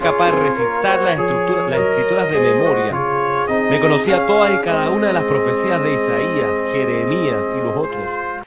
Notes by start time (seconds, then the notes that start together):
0.00 C#4 F4 G#4 C#5
0.31 C4
0.56 A#3 A#4
0.86 F#4 C5
1.15 F3 G#4 C#5
1.71 F#3 A#4 D#5
2.33 G#3 G#4 C5
2.64 F#4
2.90 C#3 F4 G#4 C#5
3.47 C4 D#4 D#5
4.07 C#4 F5
4.66 G#3 C4 D#5
7.82 F4 C5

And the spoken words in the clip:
capaz de recitar las, las escrituras de memoria me conocía todas y cada una de las profecías de Isaías, Jeremías y los otros.